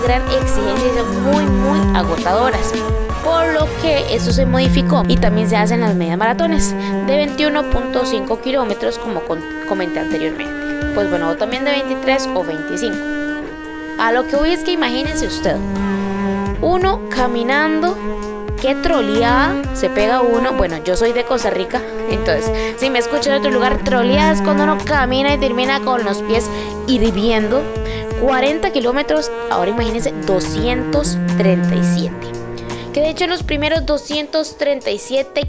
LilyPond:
\new Staff \with { instrumentName = "cello" } { \time 4/4 \tempo 4 = 58 c'4 g4 a4 ais4 | f2 g4 c'4 | ais4 dis'4 d'4 c'4 | d'4 dis'2 g4 |
gis2 cis'4 c'4 | ais4 a4 ais8 gis8 g4 | gis2 a2 | ais4 dis4 f4 ais,4 | }